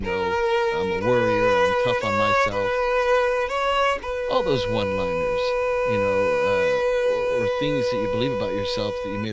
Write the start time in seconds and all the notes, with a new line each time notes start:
0.03 A#4
1.00 B4
2.00 C#5
2.51 B4
3.48 C#5
4.02 B4